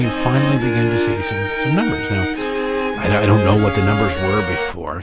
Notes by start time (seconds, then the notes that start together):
0.00 C4 D#4 D#5 G#5
0.58 D4 F4 A#4
1.15 D#4 G5
1.77 F#5
2.35 C4 G#4 G#5
2.94 G#3 G#4 C5
3.55 C#4 C#5 F5
4.14 A#3 A#4 F#5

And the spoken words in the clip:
you finally begin to see some, some numbers. Now, I, don't know what the numbers were before.